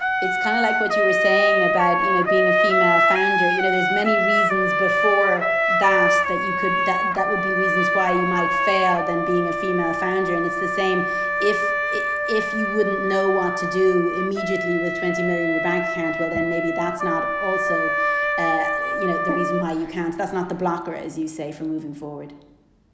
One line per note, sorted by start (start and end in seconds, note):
0.00 0.89 F#5
0.89 1.79 D#5
1.79 2.23 C#5
2.25 2.70 D#5
2.70 3.15 E5
3.15 3.59 G#5
3.59 4.03 F#5
4.04 4.49 E5
4.49 5.39 D5
5.40 5.82 E5
5.82 6.24 D5
6.24 7.13 C#5
7.16 8.05 D5
8.05 8.95 C#5
8.96 14.34 D5
14.35 16.99 E5
16.99 19.67 D5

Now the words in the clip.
It's kind of like what you were saying about, you know, being a female founder. You know, there's many reasons before that that you could that that would be reasons why you might fail than being a female founder. And it's the same if if you wouldn't know what to do immediately with 20 million in your bank account, well then maybe that's not also uh, you know, the reason why you can't. That's not the blocker, as you say, for moving forward.